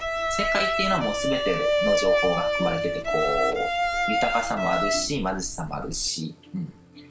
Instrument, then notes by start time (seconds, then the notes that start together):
violin
0.00 E5
1.00 D5
3.04 E5
3.54 F5
4.56 E5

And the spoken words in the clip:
世界っていうのはもう全ての情報が含まれてて、こう、豊かさもあるし、貧しさもあるし、うん。